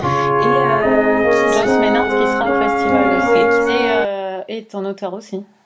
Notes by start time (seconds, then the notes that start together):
0.00 C#3 F4 G#4 C#5
0.81 C4 D#4 D#5
1.23 A#3 C#4
1.62 C4 D#4 F#5
2.04 G#3 C4
2.44 C#4 F5
2.88 C4
3.25 A#3 A#4
3.65 F#5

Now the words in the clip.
Et euh, qui Joyce Maynard qui sera au festival Ouais, aussi. ouais, et qui sera- Et, euh, et ton auteur aussi.